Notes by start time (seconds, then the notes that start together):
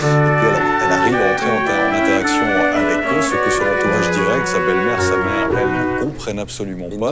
0.00 D3 F#4 A4 D5
0.55 D4 A5
0.83 C#4
1.11 B3 D5 G5
1.40 A3 C#5
1.65 B3 E4 D5
1.91 C#4 E5
2.20 D4 A4 F#5
2.47 B3 D5
2.74 G#3 B4 E5
3.03 A#3 C#4 C#5
3.28 B3 F#4 D5
3.58 G#3 F4 B4
3.72 F#4
3.84 F3 G#4
4.15 C#5
4.39 F#3 F#4
4.95 F#2 A#4
5.21 E4
5.51 B2 D#4 F#4 B4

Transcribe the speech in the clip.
Et puis elle, elle arrive à entrer en, ter- en interaction avec eux, ce que son entourage direct, sa belle-mère, sa mère, elles ne comprennent absolument pas.